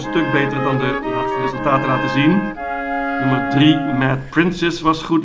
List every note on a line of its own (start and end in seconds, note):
0.00 0.53 G#3
0.00 0.51 D#4
0.00 0.51 C5
0.00 1.02 G#5
0.51 0.79 C4
0.51 1.02 G#4
0.51 0.76 D#5
0.78 1.00 C#4
0.78 1.01 C#5
1.00 1.51 D#4
1.00 1.53 G4
1.00 1.27 D#5
1.00 1.53 A#5
1.30 1.52 C#5
1.52 2.56 G#3
1.52 2.55 D#4
1.52 2.54 C5
1.52 2.55 G#5
2.55 4.08 C#4
2.55 4.10 C#4
2.55 4.08 G#4
2.55 4.07 F5